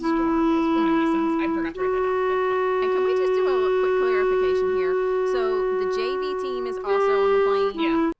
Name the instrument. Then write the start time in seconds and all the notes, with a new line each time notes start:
clarinet
0.00 E4
1.74 F#4
6.86 G4
7.74 E4